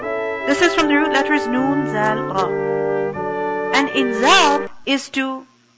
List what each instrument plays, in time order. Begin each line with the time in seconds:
0.00 tuba C#4, trombone E4, horn A4, trumpet E5
0.39 horn G4
0.79 trombone D4, tuba D4, trumpet A4
1.53 tuba D3, horn F#4
1.96 trombone C4
2.34 tuba G3, trombone A#3, horn D4, trumpet G4
3.12 tuba F#3, trombone D4, horn A4, trumpet D5
3.91 tuba G3, trombone G4, horn A#4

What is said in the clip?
This is from the root letters noon, zal, ra. And inzar is to